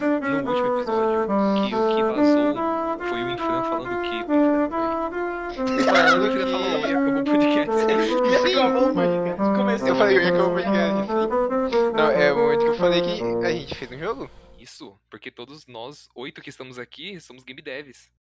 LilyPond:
\new Staff \with { instrumentName = "bassoon" } { \time 4/4 \tempo 4 = 141 d'8 cis'8 b4 a4 g4 | a4 d'4 e'4 f'4 | e'4 f'4 d'4 e'4 | f'4 c'2. |
cis'4 d'4 a4 b4 | c'4 f4 g4 c4 | f4 g4 a8 b8 c'8 ais8 | a8 f8 ais4 f4 ais,4 | }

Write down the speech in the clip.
no último episódio, o que, o que vazou foi o Infran falando o que, Infran? Eu falando O que... Falou e acabou o podcast. E acabou o podcast. Começou Eu falei, eu ia acabar o e podcast, acabou. sim? Não, é o momento que eu falei que a gente fez um jogo. Isso, porque todos nós, oito que estamos aqui, somos game devs.